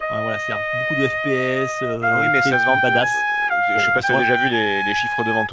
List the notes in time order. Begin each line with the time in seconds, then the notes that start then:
0.00 D#5
2.01 F5
2.51 G5
3.01 G#5
3.50 F5
4.02 G5
4.51 G#5